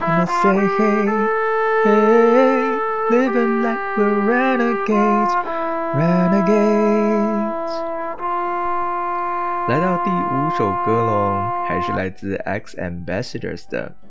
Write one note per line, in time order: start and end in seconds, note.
0.00 0.27 E4
0.27 0.54 F4
0.56 1.06 G4
1.06 3.25 A4
3.26 4.90 G4
4.91 5.45 F4
5.45 8.18 E4
8.18 12.00 F4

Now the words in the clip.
And I say, hey, hey, living like we're renegades, renegades. 来到第五首歌喽，还是来自 X Ambassadors 的。